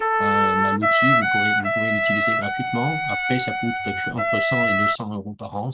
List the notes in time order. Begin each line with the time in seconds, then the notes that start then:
0.00 A4
0.81 E5
1.22 F#5
1.64 E5
2.42 F#5
4.17 E5